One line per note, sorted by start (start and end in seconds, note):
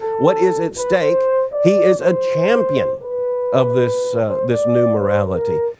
0.00 0.74 A4
0.75 1.00 B4
1.00 1.50 C5
1.51 2.00 D5
2.00 3.00 C5
3.00 4.25 B4
4.26 4.50 C5
4.50 5.00 D5
5.00 5.24 C5
5.24 5.74 A#4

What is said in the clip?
what is at stake. He is a champion of this, uh, this new morality.